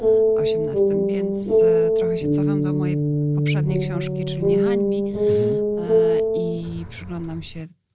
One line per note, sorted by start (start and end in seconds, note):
0.00 0.73 A3
0.73 1.46 G3
1.48 2.21 A3
2.21 3.67 D3
3.68 4.40 F#3
4.40 5.14 G3
5.14 5.86 G#3
5.86 6.59 A3